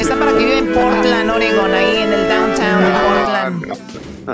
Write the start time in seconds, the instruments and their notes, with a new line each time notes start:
0.00 cello A3 C#4, viola E4, clarinet A4
0.65 cello G#3 E4, clarinet B4
1.31 cello A3, viola A4, clarinet C#5
1.62 cello B3, clarinet D5
1.95 cello C#4, clarinet E5
2.27 cello F#4
2.43 cello G4
2.61 cello F#3 F#4, clarinet D5
2.93 cello G#3, viola B4